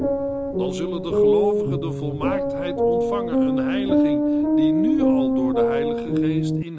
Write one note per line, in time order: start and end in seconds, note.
0.00 0.53 C#4
0.53 1.09 F#3
1.10 1.65 G#3
1.65 2.20 C#3
2.22 2.77 C#4
2.77 3.31 A#3
3.31 3.87 C4
3.88 4.42 D4
4.42 4.98 D#4
4.99 5.54 C4
5.54 6.07 A#3
6.07 6.63 D#3